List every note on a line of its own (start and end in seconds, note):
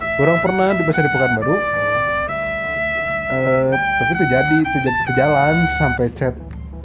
0.00 0.46 E5
0.46 0.69 F#5
0.69 0.92 E5
0.93 1.39 F#5
1.41 2.28 D5
2.28 3.66 E5
3.71 4.14 G5
4.14 4.60 F#5
4.64 4.86 G5
4.86 5.06 A5
5.06 5.98 F#5